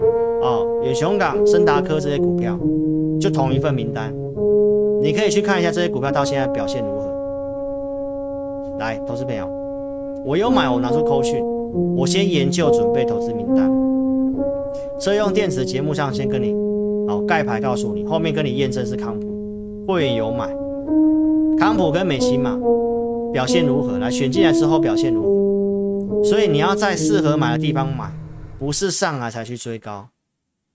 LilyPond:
\new Staff \with { instrumentName = "tuba" } { \time 4/4 \tempo 4 = 69 ais4. gis8 fis8 f8 dis4 | cis4 gis2 cis'4~ | cis'1 | c'8 ais4 f4 ais4 c'8~ |
c'8 cis'4 fis4 gis4.~ | gis2. cis'4 | dis'4 cis'8 b8 ais4 b4 | e'4 g4 gis4 dis4 | }